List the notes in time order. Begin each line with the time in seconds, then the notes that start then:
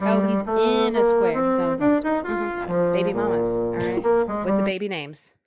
0.00 G3
0.45 A3
0.93 A#3
1.33 C4
1.79 D4
2.03 D#4
2.23 F4
2.67 F3
3.12 A#2
4.02 A#3
4.27 G#3
4.46 G3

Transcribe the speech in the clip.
'Cause he's Oh, a- he's in a square. He's not his own square. Mhm. Got it. baby mamas. All right. With the baby names.